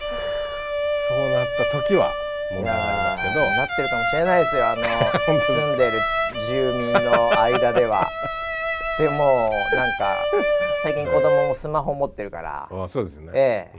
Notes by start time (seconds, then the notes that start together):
0.00 D5
2.65 F5
3.16 G5
3.68 F5
4.25 E5
4.76 D5
5.78 E5
6.33 D5
7.92 E5
9.50 G5
10.00 D5
11.04 C5